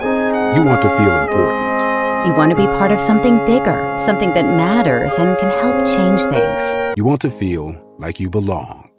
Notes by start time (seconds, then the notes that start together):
0.00 C4 D#4 G#4 G#5
0.33 F#5
0.65 C#4 F5
1.27 G#3 C4 D#5
2.52 C#3 C#4 F5
4.43 C#4
5.07 G#4 C#5
5.71 C4
6.33 A#3 A#4 G5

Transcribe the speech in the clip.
You want to feel important. You want to be part of something bigger, something that matters and can help change things. You want to feel like you belong.